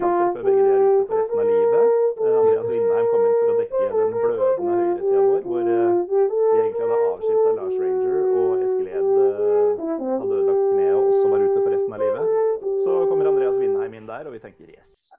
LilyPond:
\new Staff \with { instrumentName = "horn" } { \time 4/4 \tempo 4 = 138 f'4 g'4. a'8 ais'4~ | ais'4 a'4 ais'2~ | ais'8 c''8 a'8 ais'8 c''8 f'4 g'8~ | g'8 f'4. g'8 a'4 ais'8~ |
ais'8 a'4 fis'2~ fis'8~ | fis'8 g'4 gis'4 e'8 c'8 g'8~ | g'2.~ g'8 c''8 | a'4 g'2. | }